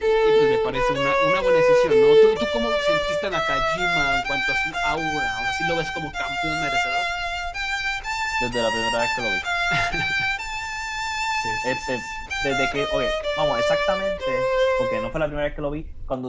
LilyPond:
\new Staff \with { instrumentName = "violin" } { \time 4/4 \tempo 4 = 127 a'4. b'8 cis''4 b'4 | a'4 d''2 e''4 | f''4 g''4 f''8 g''4.~ | g''4 f''2. |
g''4 a''4 ais''4 a''8 g''8 | f''4 g''4 a''2~ | a''2 g''8 f''8 dis''4 | d''2 c''2 | }